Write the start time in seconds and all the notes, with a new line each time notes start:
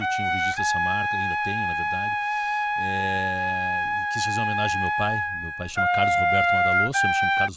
0.00 F#5
0.55 G#5
5.76 F5
6.93 G5